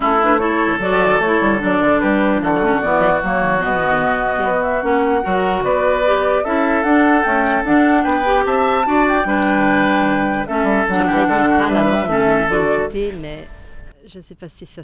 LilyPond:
<<
  \new Staff \with { instrumentName = "flute" } { \time 4/4 \tempo 4 = 149 a'8 b'8 cis''4 d''4 cis''4 | d''4 b'4 a'4 d''4 | cis''4 dis''2~ dis''8 e''8 | fis''2 d''2 |
e''4 fis''4 g''4 fis''4 | g''4 a''4. g''4.~ | g''2 e''4 fis''4~ | fis''4 e''2 d''4 | }
  \new Staff \with { instrumentName = "oboe" } { \time 4/4 e'4 a'2.~ | a'4 g'4 fis'2~ | fis'1~ | fis'4 ais'4 b'2 |
a'1 | b'4 e''4 d''4 b'4~ | b'2 a'4. g'8 | a'8 fis'8 b'4 a'2 | }
  \new Staff \with { instrumentName = "clarinet" } { \time 4/4 cis'8 d'8 e'4 fis'4 e'4 | d'2~ d'8 cis'8 b4 | ais4 b2. | cis'4 fis'2 g'4 |
e'4 d'4 a4 d'4~ | d'8 g'4. fis'4 d'4~ | d'2 cis'4 d'4~ | d'2 cis'4 fis'4 | }
  \new Staff \with { instrumentName = "bassoon" } { \time 4/4 a2 fis4 a8 g8 | fis8 d8 g4 d4 e4 | fis4 b,2 b4 | ais4 fis4 b2 |
cis'4 d'4 cis'4 d'4 | b4 c'4 d'4 g4~ | g2 a8 g8 fis8 e8 | d4 g4 a4 d4 | }
>>